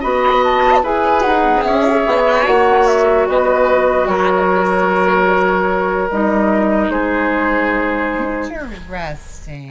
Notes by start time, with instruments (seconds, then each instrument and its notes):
0.00 bassoon B3, clarinet F#4, oboe D#5, flute B5
0.44 flute A5
0.82 bassoon E4, clarinet G#4, oboe B4, flute G#5
1.22 bassoon D#4, flute F#5
1.63 bassoon C#4, oboe C#5, flute E5
2.06 bassoon B3
2.42 bassoon A#3, clarinet F#4, flute F#5
2.86 flute E5
3.28 bassoon B3, oboe B4, flute D#5
4.07 bassoon F#3, oboe A#4, flute C#5
6.10 bassoon G3, clarinet D#4, flute D#5
6.88 bassoon G#3, oboe G#4, flute C5